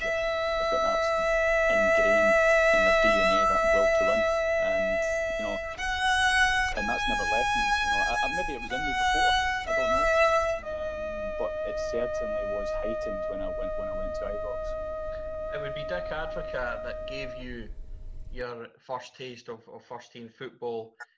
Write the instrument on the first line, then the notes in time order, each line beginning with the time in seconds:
violin
0.00 E5
5.77 F#5
6.76 G#5
8.69 F#5
9.66 E5
10.62 D#5